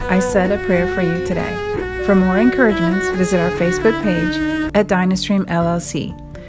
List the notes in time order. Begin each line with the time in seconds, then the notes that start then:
0.00 B3
0.46 F#4
1.32 G#4
1.80 F#4
2.69 E4
2.92 F#4
3.14 G#4
3.59 F#4
3.81 E4
4.03 D#4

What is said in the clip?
I said a prayer for you today. For more encouragements, visit our Facebook page at Dynastream LLC.